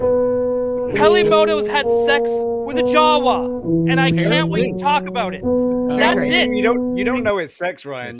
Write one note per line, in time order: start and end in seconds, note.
0.00 0.91 B3
0.93 1.82 G#3
1.82 2.71 A#3
2.71 3.62 B3
3.64 4.54 E3
4.54 5.43 F#3
5.43 7.24 B3